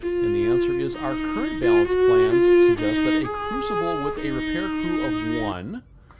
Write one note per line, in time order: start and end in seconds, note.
0.02 0.94 F4
0.94 1.62 D#4
1.62 1.85 F4
1.85 2.30 F#4
2.30 2.76 F4
2.78 3.23 D#4
3.23 4.16 G#4
4.16 5.52 D#4